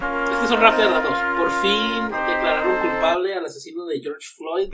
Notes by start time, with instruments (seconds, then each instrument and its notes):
0.00 cello A#3, trombone C#4, oboe F4, trumpet A#4
0.52 cello C4, trombone D#4
1.03 cello C#4, trombone F4
2.10 cello C4, trombone D#4, oboe G4, trumpet C5
2.62 oboe A4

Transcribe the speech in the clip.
es que son rápidas las dos, por fin declararon culpable al asesino de George Floyd,